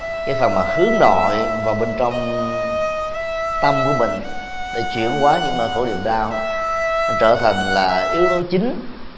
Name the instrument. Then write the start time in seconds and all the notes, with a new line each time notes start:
violin
0.00 E5
2.10 D#5
3.14 E5
4.23 F#5
6.30 E5
7.33 F#5
7.89 E5